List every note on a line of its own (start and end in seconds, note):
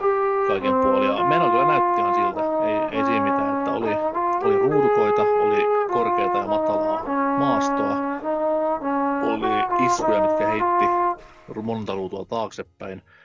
0.00 0.59 G4
0.59 1.17 C4
1.17 2.34 F4
2.34 2.91 D#4
2.91 3.80 C#4
3.84 4.13 D#4
4.13 4.41 F4
4.41 4.70 G4
4.70 5.88 G#4
5.88 6.45 F4
6.45 7.04 D#4
7.05 8.22 C#4
8.22 8.80 D#4
8.80 9.39 C#4
9.41 9.69 F#4
9.69 9.99 F4
10.00 10.58 D#4
10.58 11.17 F4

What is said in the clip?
kaiken puolin. Ja meno kyllä näytti ihan siltä, ei, ei siinä mitään, että oli, oli ruudukoita, oli korkeita ja matalaa maastoa, oli iskuja, mitkä heitti monta ruutua taaksepäin.